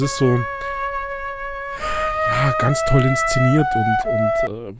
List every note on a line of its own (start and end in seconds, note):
0.00 1.80 C#5
1.80 2.69 D#5
2.69 3.58 E5
3.58 4.03 F#5
4.03 4.47 E5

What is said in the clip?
ist so ja, ganz toll inszeniert und, und äh,